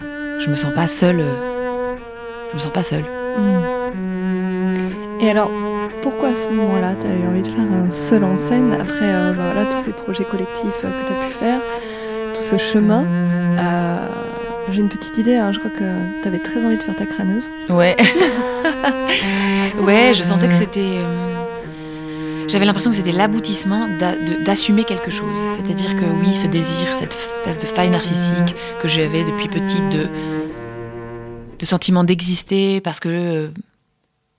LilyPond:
\new Staff \with { instrumentName = "cello" } { \time 4/4 \tempo 4 = 61 d'4 b4 ais4 b4 | fis4 gis4 a4 a,4 | d4 d'8 c'8 ais4 c'8 ais8 | a4 f4 ais4 dis'4~ |
dis'2 b4 c'8 g8 | gis8 f8 ais4 dis2 | dis'4 ais8 gis8 g4 c'8 ais8 | a8 f8 ais8 gis8 g8 dis8 ais,4 | }